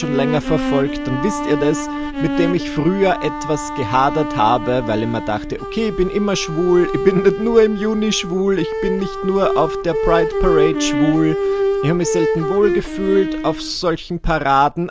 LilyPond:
\new Staff \with { instrumentName = "viola" } { \time 4/4 \tempo 4 = 140 b4 c'4 d'2~ | d'4 cis'4 d'2~ | d'1~ | d'4 g'2.~ |
g'1 | a'4 g'2 a'4 | g'4 d'4 g'2 | a'4 g'8 f'8 dis'2 | }